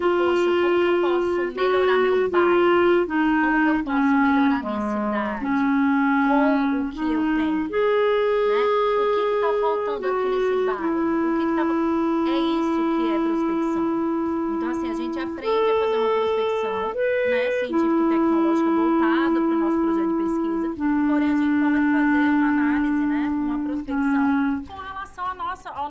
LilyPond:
\new Staff \with { instrumentName = "clarinet" } { \time 4/4 \tempo 4 = 78 f'2 fis'4 f'4 | dis'4 cis'4 gis4 cis'4~ | cis'4 dis'4 gis'2~ | gis'4 fis'4 e'2~ |
e'1 | a'2 b'4 e'4~ | e'2. d'4~ | d'2. cis'4 | }